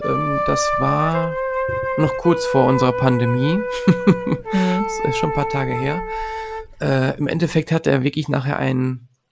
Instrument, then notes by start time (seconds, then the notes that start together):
flute
0.00 D5
1.13 C5
2.22 B4
4.44 A4